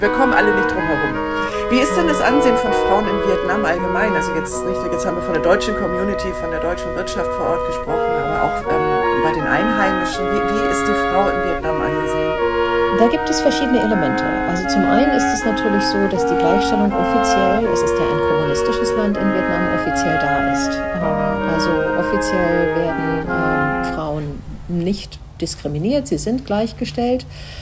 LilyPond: <<
  \new Staff \with { instrumentName = "flute" } { \time 4/4 \tempo 4 = 80 b'4. cis''8 dis''4 fis''4 | cis''2 dis''2~ | dis''2~ dis''8 f''4 fis''8 | ais''8 gis''4 f''2 dis''8~ |
dis''8 cis''4 fis''2 f''8 | fis''8 gis''4 fis''4 f''4 cis''8~ | cis''4. dis''4 f''4 dis''8~ | dis''8 cis''8 c''4 ais'4 gis'4 | }
  \new Staff \with { instrumentName = "oboe" } { \time 4/4 fis'4 gis'8 ais'8 b'2~ | b'4 ais'4 b'2~ | b'2.~ b'8 cis''8~ | cis''8 dis''4 cis''2 ais'8~ |
ais'2~ ais'8 gis'4.~ | gis'4. ais'4 c''4 ais'8~ | ais'4. gis'2~ gis'8 | ais'4. gis'4 g'8 f'4 | }
  \new Staff \with { instrumentName = "clarinet" } { \time 4/4 dis'2 gis'4 a'8 fis'8 | gis'4 fis'2.~ | fis'2~ fis'8 gis'4 fis'8 | f'8 dis'4 gis'2 fis'8~ |
fis'8 f'4 dis'2 cis'8~ | cis'8 dis'4 cis'4 c'4 f'8~ | f'8 fis'4 dis'4 cis'4. | ais8 dis'2 cis'8 c'4 | }
  \new Staff \with { instrumentName = "bassoon" } { \time 4/4 b8 ais8 gis4. fis8 e8 dis8 | e8 cis8 fis4 b,2~ | b,4. b4 ais8 gis8 ais8~ | ais8 c'4 cis'2 dis'8~ |
dis'8 ais4 dis'4 c'4 cis'8~ | cis'8 c'4 ais4 a4 ais8~ | ais4. c'4 cis'4. | g4 gis4 dis4 f4 | }
>>